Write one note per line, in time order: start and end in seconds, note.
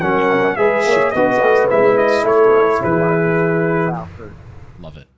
0.00 0.58 F#3
0.00 0.57 C#4
0.00 0.57 A#4
0.00 0.55 F#5
0.55 0.85 G#3
0.55 1.13 G#4
0.55 0.85 B4
0.55 1.10 E5
0.85 1.13 A#3
0.85 1.12 C#5
1.10 1.41 B3
1.10 1.69 F#4
1.10 2.24 B4
1.10 1.66 D#5
1.41 1.69 A3
1.69 2.23 G#3
1.69 3.93 E4
1.69 1.97 E5
1.97 2.25 D#5
2.23 2.79 A3
2.23 2.81 A4
2.23 2.83 C#5
2.82 3.96 E3
2.82 3.94 G#4
2.82 3.95 B4